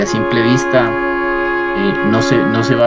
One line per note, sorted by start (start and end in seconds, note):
0.00 1.89 C#3
0.00 2.81 F4
0.00 2.81 G#4
0.00 2.81 C#5
1.89 2.81 C#4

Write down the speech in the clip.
a simple vista eh, no, se, no se va